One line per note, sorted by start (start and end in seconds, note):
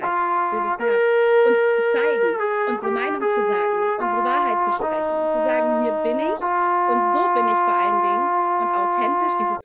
0.02 0.79 F4
0.79 2.39 A#4
2.39 2.79 G#4
2.82 3.20 G4
3.20 4.00 G#4
4.00 4.80 F4
4.81 6.40 D#4
6.40 9.60 F4